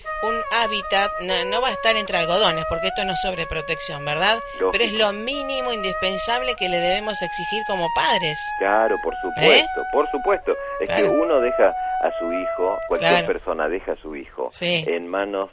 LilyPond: \new Staff \with { instrumentName = "flute" } { \time 4/4 \tempo 4 = 144 dis''4 cis''4 dis''4 b'4 | cis''4 dis''4. e''8 fis''4 | cis''1~ | cis''8. dis''2. fis''16~ |
fis''8. gis''2 ais''4 gis''16~ | gis''4.~ gis''16 fis''2~ fis''16~ | fis''4 cis''4 d''4 e''4 | fis''4 e''2 d''4 | }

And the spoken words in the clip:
un hábitat, no, va a estar entre algodones, porque esto no es sobreprotección, ¿verdad? Pero es lo mínimo indispensable que le debemos exigir como padres. Claro, por supuesto, ¿Eh? por supuesto. Es que uno deja a su hijo, cualquier persona deja a su hijo en manos